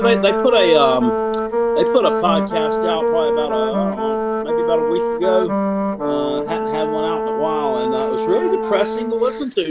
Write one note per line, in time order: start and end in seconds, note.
0.00 0.25 G3
0.25 0.47 A3
0.47 0.97 A#3
0.99 1.49 A3
1.50 2.00 A#3
2.01 2.23 A3
2.23 2.48 G3
2.48 2.98 A3
2.98 3.47 A#3
3.48 3.71 A3
3.71 3.95 G3
3.95 4.45 A3
4.46 5.21 A#3
5.21 5.45 A3
5.47 5.96 G3
5.98 6.45 D3
6.45 9.42 A3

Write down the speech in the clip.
They they put a um, they put a podcast out probably about a I don't know maybe about a week ago. Uh, hadn't had one out in a while, and uh, it was really depressing to listen to.